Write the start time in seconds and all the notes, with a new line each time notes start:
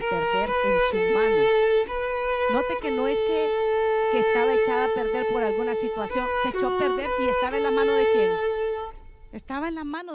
0.00 A#4
0.47 B4
0.92 A4
1.87 B4
2.82 A4
6.10 B4
6.53 F#4
7.04 B4
7.50 A4